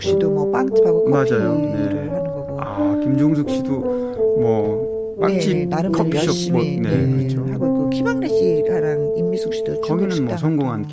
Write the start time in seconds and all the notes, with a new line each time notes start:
0.04 G3
0.71 A3
1.39 D4
2.07 C#4
2.75 D4
3.46 C4
3.81 B3
4.15 A3
5.17 G3
5.50 F3
5.87 E3
6.20 F3
6.91 C3
7.59 C4
8.27 A3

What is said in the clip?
씨도 뭐 빵집하고 맞아요. 커피를 네. 하는 거고. 아, 김종숙 씨도 뭐 빵집, 네, 나름대로 커피숍 열심히 뭐, 네, 네, 그렇죠. 하고 있고 키방래 씨랑 임미숙 씨도 거기는 뭐 성공한 하고.